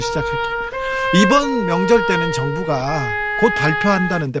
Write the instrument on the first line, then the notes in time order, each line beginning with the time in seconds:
oboe
0.00 A#4
0.72 C5
1.41 A#4
2.86 G#4